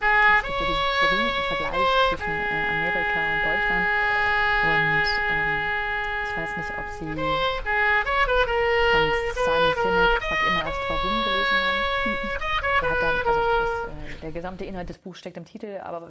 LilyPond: \new Staff \with { instrumentName = "oboe" } { \time 4/4 \tempo 4 = 138 gis'4 cis''2. | c''4 gis'2.~ | gis'1~ | gis'1~ |
gis'8 c''4 gis'4 cis''8 b'8 ais'8~ | ais'4. b'4 ais'4 dis''8~ | dis''8 cis''2.~ cis''8~ | cis''8 dis''8 cis''8 b'4 ais'4. | }